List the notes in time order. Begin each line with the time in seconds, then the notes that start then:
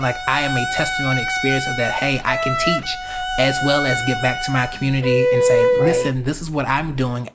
0.00 F#5
2.26 E5
2.82 F#5
5.02 B4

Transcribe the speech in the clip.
Like I am a testimony experience of that. Hey, I can teach as well as give back to my community and say, listen, this is what I'm doing